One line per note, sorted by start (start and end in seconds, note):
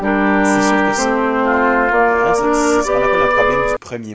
0.00 0.94 G3
0.00 0.95 D4
0.00 1.43 G4
0.00 0.97 A#4
0.95 1.90 A3
0.95 1.89 C4
0.95 1.91 C5
1.44 2.36 F4
1.90 2.84 A#3
1.90 2.38 A#3
1.90 3.77 D5
2.36 2.84 D4
2.36 2.83 A#4
2.83 3.77 B3
2.83 3.31 G4
2.83 3.77 D5
3.32 3.77 G#4